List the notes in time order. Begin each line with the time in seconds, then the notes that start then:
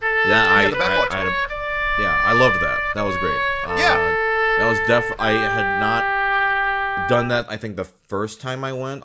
0.01 A4
0.72 B4
1.10 C#5
1.49 D5
2.96 C#5
3.68 A4
5.18 G4